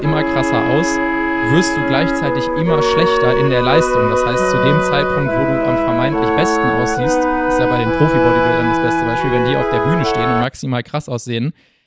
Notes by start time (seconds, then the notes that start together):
0.00 C#3 E4 G#4 C#5
1.78 C#4
2.21 B3
2.64 A#3 F#4 C#5
3.47 B3 B4 D#5
4.37 F#3
5.24 G#3 E4 E5
6.10 A3 C#5 F#5
6.97 B3 D#4 B4
7.83 E3 E4 G#5
9.16 F#4
9.55 E4 G#4
9.99 A4 C#5 F#5